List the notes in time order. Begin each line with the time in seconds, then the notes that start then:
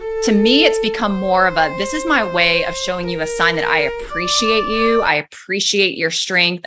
0.00 A4
1.00 C5
3.04 A#4
4.09 D5